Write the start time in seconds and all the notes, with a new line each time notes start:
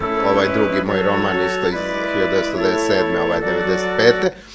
0.00 A3 C#4 E4 A4
0.41 G#3 B4
0.86 F#3 F#4 A4 C#5
1.71 G#3 E4 B4 D5
2.54 A3 A4 C#5
3.41 F#3 F#4 D5